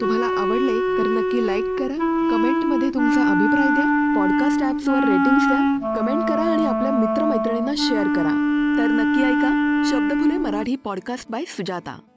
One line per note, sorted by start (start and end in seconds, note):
0.00 1.91 F#4
1.97 2.93 E4
2.93 4.83 D4
4.83 5.79 C#4
5.79 7.73 A3
7.76 10.66 D4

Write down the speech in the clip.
तुम्हाला आवडले तर नक्की लाईक करा. कमेंटमध्ये तुमचा अभिप्राय द्या. पॉडकास्ट ॲप्सवर रेटिंग्स द्या. कमेंट करा आणि आपल्या मित्रमैत्रिणींना शेअर करा. तर नक्की ऐका. Shabdphule Marathi podcast by Sujata.